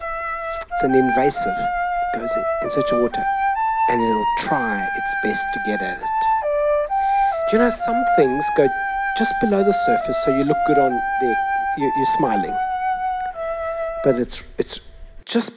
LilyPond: \new Staff \with { instrumentName = "flute" } { \time 4/4 \tempo 4 = 135 e''4. f''8 g''4 f''4~ | f''4 e''4 d''4 g''4 | a''4 ais''4 g''2~ | g''4. a''4 d''4 g''8~ |
g''8 e''4 f''4 gis''4 g''8~ | g''4. f''4 e''4 f''8~ | f''8 g''2 a''4 g''8 | fis''2 e''2 | }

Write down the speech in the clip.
It's an invasive, it goes in search of water, and it'll try its best to get at it. Do you know some things go just below the surface so you look good on there, you're smiling. But it's, it's just